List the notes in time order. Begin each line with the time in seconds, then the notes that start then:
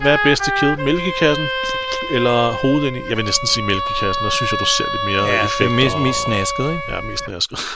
0.00 G#4
0.38 G4
0.77 C5
3.14 C#5